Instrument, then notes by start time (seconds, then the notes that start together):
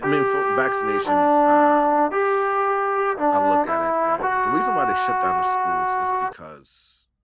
trombone
0.02 G4
1.05 D4
2.11 G4
3.17 D4
3.67 E4
4.22 F#4